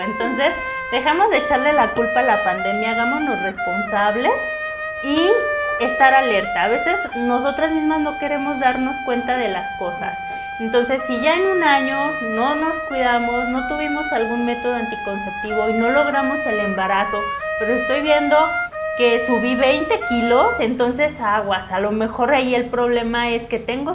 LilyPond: \new Staff \with { instrumentName = "trumpet" } { \time 4/4 \tempo 4 = 93 c''2 d''4 dis''4 | f''4 g''8 f''8 dis''2 | d''4 dis''4 f''4 g''4~ | g''1~ |
g''4 dis''2. | f''4 fis''4 gis''2 | f''4 dis''4 cis''4 dis''4 | f''4 dis''2 f''4 | }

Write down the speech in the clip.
Entonces, dejamos de echarle la culpa a la pandemia, hagámonos responsables y estar alerta. A veces nosotras mismas no queremos darnos cuenta de las cosas. Entonces, si ya en un año no nos cuidamos, no tuvimos algún método anticonceptivo y no logramos el embarazo, pero estoy viendo que subí 20 kilos, entonces aguas, a lo mejor ahí el problema es que tengo